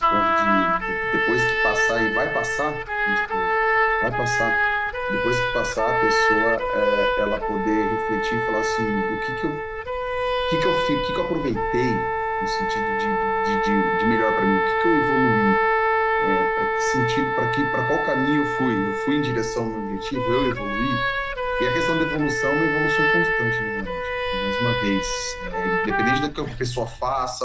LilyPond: \new Staff \with { instrumentName = "oboe" } { \time 4/4 \tempo 4 = 73 e'4 a'2~ a'8 gis'8 | a'4 gis'4 b'4 a'4 | b'4 a'2. | b'2 a'2~ |
a'1~ | a'1~ | a'8 b'8 cis''4 b'4 a'4~ | a'4 b'2 a'8 g'8 | }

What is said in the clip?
ponto de, de depois que passar, e vai passar, como você falou, vai passar, depois que passar, a pessoa, é, ela poder refletir e falar assim, do que que eu, que que eu, que que eu aproveitei, no sentido de, de, de, de melhor para mim, o que que eu evoluí, é, para que sentido, para que, para qual caminho eu fui, eu fui em direção ao meu objetivo, eu evoluí, e a questão da evolução é uma evolução constante, né? Mais uma vez, é, independente do que a pessoa faça,